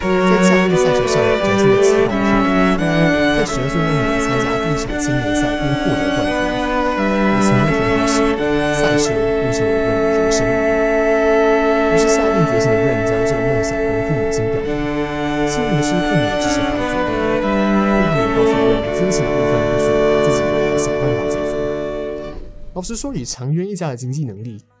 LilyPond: <<
  \new Staff \with { instrumentName = "violin" } { \time 4/4 \tempo 4 = 86 cis''4 d''2 e''4 | fis''4 e''2 fis''4~ | fis''2 e''2 | fis''4 e''2.~ |
e''1~ | e''4 fis''2.~ | fis''4 e''4. d''4.~ | d''1 | }
  \new Staff \with { instrumentName = "violin" } { \time 4/4 ais'4 b'2 a'4~ | a'1~ | a'4 b'2 a'4~ | a'1~ |
a'1~ | a'1 | b'2 a'4 fis'4~ | fis'1 | }
  \new Staff \with { instrumentName = "viola" } { \time 4/4 fis'2 g'4 cis'4 | d'4 cis'2 d'4~ | d'2. cis'4 | d'4 cis'2.~ |
cis'1~ | cis'4 d'2.~ | d'2 cis'4 a4~ | a1 | }
  \new Staff \with { instrumentName = "cello" } { \time 4/4 fis4 b8 a8 g8 a8 g8 fis8 | e8 d8 a2 d'4 | cis'4 b4 g4 a4 | d4 a2.~ |
a1~ | a4 d2 d'8 cis'8 | b8 a8 g4 a4 d4~ | d1 | }
>>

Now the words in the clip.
在驾驭赛车上展现了极高的天赋。在十二岁那年参加第一场青年赛，便获得冠军。而从那天开始，赛车便成为 Ren 的人生意义。于是下定决心的 Ren 将这个梦想跟父母亲表明。幸运的是，父母也支持他的决定哦。但他们也告诉 Ren，金钱的部分必须由他自己一个人来想办法解决。老实说，以长渊一家的经济能力，